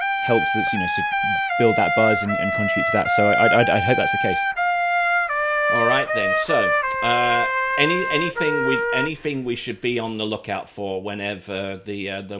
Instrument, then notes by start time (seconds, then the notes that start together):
trumpet
0.00 G5
0.76 G#5
1.12 G5
1.49 F5
2.28 E5
3.04 F5
3.59 G5
4.56 F5
5.28 D5
6.06 D#5
6.48 D5
6.82 C5
8.35 A#4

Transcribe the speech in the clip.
helps us, you know, so build that buzz and, and contribute to that. So I, I hope that's the case. All right then. So. Uh any anything we anything we should be on the lookout for whenever the uh, the